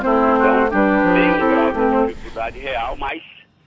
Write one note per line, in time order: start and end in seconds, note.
0.00 0.72 A3
0.00 0.68 C4
0.00 0.38 E4
0.00 0.70 C5
0.38 0.70 F#4
0.70 1.02 G3
0.70 1.37 D4
0.70 2.06 G4
0.70 1.38 B4
1.02 1.37 F3
1.37 1.72 C4
1.37 1.71 E4
1.37 1.72 A4
1.73 2.07 A3
1.73 2.09 C4
1.73 1.90 B4
1.90 2.07 C5